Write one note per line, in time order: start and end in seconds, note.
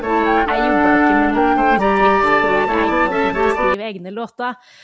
0.00 0.44 A3
0.00 0.45 E4
0.00 0.45 C#5
0.00 0.25 A5
0.25 0.46 G5
0.45 1.78 D4
0.45 1.33 D4
0.45 1.33 A4
0.45 1.34 F#5
1.33 1.55 A#3
1.33 1.55 A#4
1.33 1.79 G5
1.56 1.77 A3
1.56 1.78 C5
1.77 2.21 G3
1.77 2.44 G4
1.77 2.67 D5
1.77 2.23 A#5
2.21 2.65 D3
2.21 3.74 A5
2.44 2.66 F#4
2.66 2.88 A3
2.66 3.10 E4
2.66 2.86 C#5
2.86 3.09 B3
2.86 3.08 D5
3.09 3.31 C#4
3.09 3.32 A4
3.09 3.32 E5
3.33 3.55 A3
3.33 3.56 G4
3.33 3.54 C#5
3.54 3.74 B3
3.54 3.74 F#4
3.54 3.74 D5